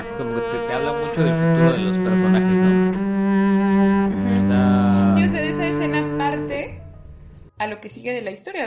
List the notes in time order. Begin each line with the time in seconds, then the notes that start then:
0.00 A#3
1.16 E3
1.75 F#3
2.95 G3
4.13 G2
5.32 D3